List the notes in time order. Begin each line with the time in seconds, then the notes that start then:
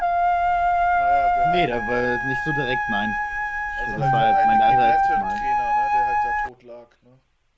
0.00 F5
1.70 G#5
3.99 G5
5.22 G#5